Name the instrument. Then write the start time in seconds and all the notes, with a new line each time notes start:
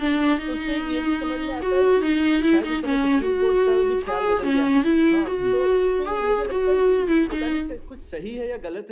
viola
0.00 D4
0.38 D#4
1.62 F#4
2.02 D#4
2.42 E4
2.63 D#4
2.83 C#4
3.21 F#4
4.07 G#4
4.43 C#4
4.84 E4
5.26 F#4
6.05 G#4
6.50 F#4
7.07 E4
7.31 D#4